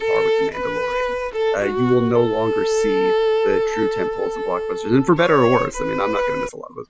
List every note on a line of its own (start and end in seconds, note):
0.00 0.51 A4
0.52 1.32 B4
1.32 1.59 A4
1.61 2.13 F#4
2.13 5.16 A4
5.16 5.70 C#5
5.73 6.49 B4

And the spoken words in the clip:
par with The Mandalorian. Uh, you will no longer see the true tentpoles and blockbusters, and for better or worse. I mean, I'm not going to miss a lot of those.